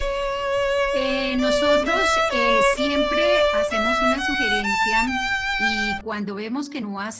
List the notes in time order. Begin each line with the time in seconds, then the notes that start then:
0.00 C#5
1.38 D5
1.86 E5
2.30 C#5
2.76 D5
3.70 E5
4.17 F#5
4.63 A5
5.07 G5